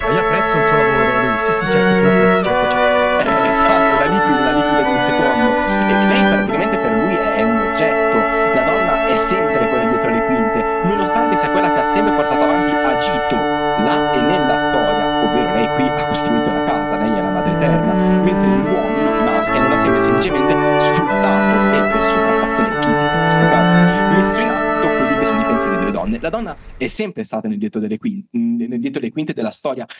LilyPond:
<<
  \new Staff \with { instrumentName = "violin" } { \time 4/4 \tempo 4 = 74 e''2 fis''8 e''8 d''4 | e''4 fis''2 g''4 | e''1~ | e''4. fis''2~ fis''8~ |
fis''1~ | fis''2. e''4~ | e''4 d''4 e''2 | fis''2 e''2 | }
  \new Staff \with { instrumentName = "trumpet" } { \time 4/4 cis''2. b'4 | a'2 b'2 | a'1~ | a'1~ |
a'1~ | a'2.~ a'8 e'8 | a'8 g'8 fis'4 b'4 a'4~ | a'2.~ a'8 g'8 | }
  \new Staff \with { instrumentName = "trombone" } { \time 4/4 a'2 ais'4 fis'4 | e'4 d'2. | cis'1~ | cis'4. d'2~ d'8~ |
d'1~ | d'1 | cis'4 d'2 cis'4 | d'2. cis'4 | }
  \new Staff \with { instrumentName = "cello" } { \time 4/4 a2 fis4 b4 | cis'4 d'4 b4 g4 | a1~ | a4. d'2~ d'8~ |
d'8 d2.~ d8~ | d4. e8 fis8 g8 a4 | a,4 d4 g4 a4 | d8 e8 f8 g8 a2 | }
>>